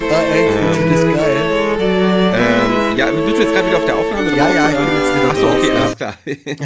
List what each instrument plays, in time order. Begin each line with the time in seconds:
0.00 cello A3, viola E4, violin A4 C5
0.60 cello E3, violin B4
0.88 violin G#4
1.17 cello A3, violin A4 C#5
1.50 cello G#3
1.78 cello F#3, viola F#4, violin D5
2.36 cello G#3, viola B3, violin B4 E5
2.64 viola E4
2.95 cello A3, violin A4 C#5
4.15 cello D4, viola D4, violin F#5
4.73 cello B3, violin G4 F5
5.33 cello C4, viola D#4, violin D#5